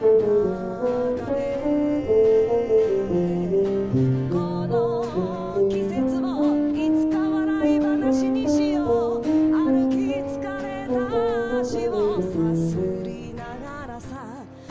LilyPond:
\new Staff \with { instrumentName = "tuba" } { \time 4/4 \tempo 4 = 146 a8 gis8 fis4 b4 cis'4 | d'4 a4 ais8 a8 g8 f8~ | f8 g4 c4 f4 ais8~ | ais8 fis4 g4 c'4 d'8~ |
d'8 dis'2 d'4 c'8~ | c'8 d'4 ais4 dis'4 c'8~ | c'8 cis'2 b8 ais4 | b8 ais8 gis8 fis8 e4 fis4 | }